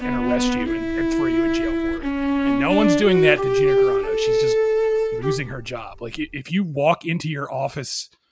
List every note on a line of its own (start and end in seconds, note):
0.00 0.66 B3
0.66 2.01 E4
2.02 2.69 C#4
2.69 3.01 D4
3.01 3.35 F#4
3.36 4.03 G4
4.03 5.21 A4
5.22 5.39 G4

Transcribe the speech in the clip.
and arrest you and, and throw you in jail for it. And no one's doing that to Gina Carano. She's just losing her job. Like if you walk into your office